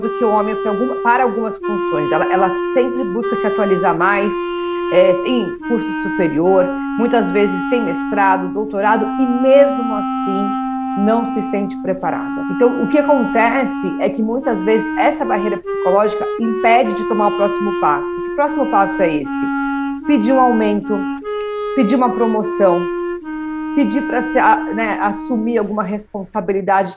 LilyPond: \new Staff \with { instrumentName = "clarinet" } { \time 4/4 \tempo 4 = 75 g'2 f'2 | g'4 f'2 dis'4 | cis'2. c'4~ | c'2. cis'4~ |
cis'2 dis'4 f'8 g'8 | gis'8 fis'8 f'2 dis'4 | cis'4 dis'4 cis'8 gis'4 fis'8 | f'4 dis'2. | }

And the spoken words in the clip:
do que o homem para, alguma, para algumas funções. Ela, ela sempre busca se atualizar mais, é, tem curso superior, muitas vezes tem mestrado, doutorado, e mesmo assim não se sente preparada. Então, o que acontece é que muitas vezes essa barreira psicológica impede de tomar o próximo passo. Que próximo passo é esse? Pedir um aumento, pedir uma promoção, pedir para né, assumir alguma responsabilidade